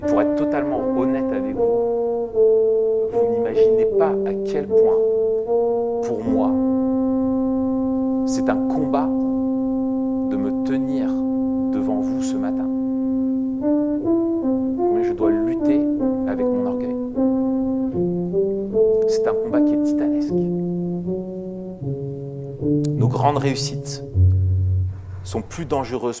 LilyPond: \new Staff \with { instrumentName = "tuba" } { \time 4/4 \tempo 4 = 77 d'4 c'4 ais4 a4 | ais8 a8 g4 a4 ais4 | c'1~ | c'1~ |
c'4. d'8 e'8 c'8 f'8 e'8 | d'8 c'8 b4 c'4 f8 g8 | a4 d'4 f4 fis4 | cis4 d8 b,8 cis4 fis,4 | }